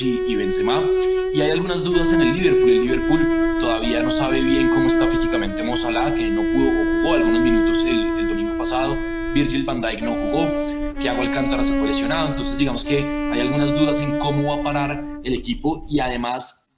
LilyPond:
\new Staff \with { instrumentName = "viola" } { \time 4/4 \tempo 4 = 126 fis'1 | e'4 fis'4 e'2 | dis'4 e'2~ e'8 dis'8 | e'1~ |
e'1~ | e'4 d'2 cis'4~ | cis'2. d'4~ | d'1 | }